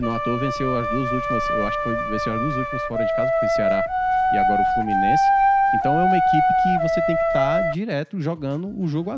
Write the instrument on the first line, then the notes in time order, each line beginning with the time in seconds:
flute
0.01 D5
2.92 E5
3.86 F#5
4.84 G5
5.81 F#5
6.77 E5